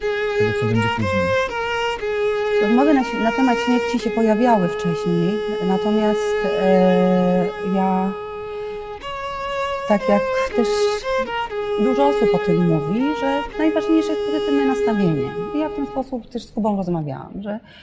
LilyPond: \new Staff \with { instrumentName = "violin" } { \time 4/4 \tempo 4 = 120 gis'4. ais'8 c''4 ais'4 | gis'2 ais'2 | gis'1~ | gis'1~ |
gis'2 cis''2 | c''4 gis'4 c''8 ais'8 gis'4~ | gis'2 ais'4 gis'4~ | gis'1 | }